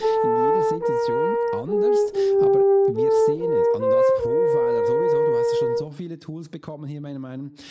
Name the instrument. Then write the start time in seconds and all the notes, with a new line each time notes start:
horn
0.00 A4
0.80 A#4
1.67 G#4
2.13 G4
2.94 A4
3.39 A#4
3.79 C5
4.19 A#4